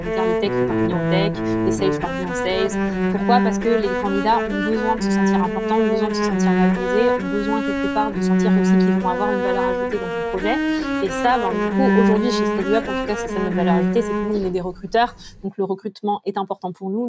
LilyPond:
\new Staff \with { instrumentName = "cello" } { \time 4/4 \tempo 4 = 133 a4 b,8 a,8 e4 a,4 | d8 c'8 b8 a8 g8 fis8 g4 | a8 b8 cis'8 a8 d'8 b8 g4 | a4. gis8 fis4 b4 |
cis'2 fis2 | b2 ais4 dis'4 | cis'8 c'8 ais8 gis8 g4 gis4 | cis'8 c'8 ais8 gis8 fis4 gis4 | }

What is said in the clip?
Je veux dire, les techs, ils parlent bien aux tech, les sales parlent bien aux sales. Pourquoi? Parce que les candidats ont besoin de se sentir importants, ont besoin de se sentir valorisés, ont besoin quelque part de sentir aussi qu'ils vont avoir une valeur ajoutée dans ton projet. Et ça, ben, du coup, aujourd'hui, chez ScaluUp, en tout cas, c'est ça notre valeur ajoutée, c'est que nous, on est des recruteurs. Donc, le recrutement est important pour nous.